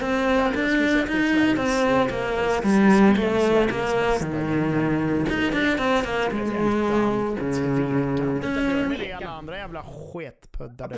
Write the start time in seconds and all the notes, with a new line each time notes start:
0.00 C4
0.54 D4
1.07 D#4
1.56 C4
2.09 A#3
2.63 G3
3.16 A3
3.70 A#3
4.20 D#3
5.29 D#4
5.52 D4
5.78 C4
6.04 A#3
6.31 G#3
7.39 C#3
8.42 C#4